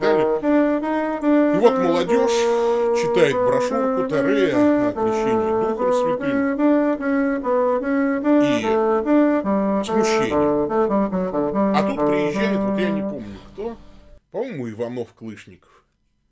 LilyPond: \new Staff \with { instrumentName = "bassoon" } { \time 4/4 \tempo 4 = 146 dis4 d'4 dis'4 d'4 | c'4 ais2. | b4 c'4 cis'4 d'4 | a2 b4 cis'4 |
d'4 cis'4 b4 cis'4 | d'4 a4 d'4 g4 | a4 d4 a8 g8 fis8 d8 | g4 d4 g2 | }